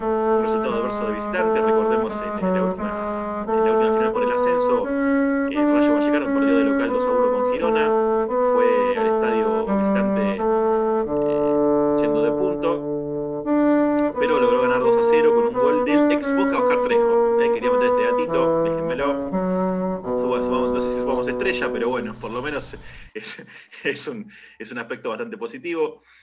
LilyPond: \new Staff \with { instrumentName = "bassoon" } { \time 4/4 \tempo 4 = 87 a4 gis4 a4 gis8 fis8 | gis4 a4 b4 cis'4 | d'4 cis'4 b4 a4 | b4 a4 g4 a4 |
d2.~ d8 d'8~ | d'8 b4 ais4 b8 d'8 cis'8 | b8 ais4 b4 e4 cis8 | fis4 b,2. | }